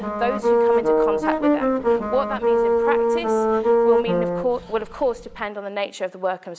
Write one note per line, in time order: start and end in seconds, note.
0.00 0.40 G#3
0.41 0.82 A#3
0.82 1.20 D#3
1.20 1.40 D#4
1.40 1.59 D4
1.59 1.79 C4
1.84 1.99 A#3
1.99 2.39 G#3
2.41 3.21 A#3
3.22 3.62 A3
3.62 4.02 A#3
4.06 4.46 F3